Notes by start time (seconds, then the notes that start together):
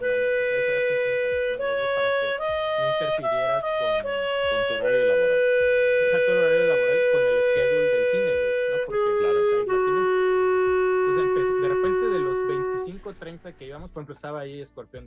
0.00 B4
1.58 C#5
2.38 D#5
3.21 E5
3.62 D#5
4.03 C#5
4.82 B4
8.89 G#4
9.66 F#4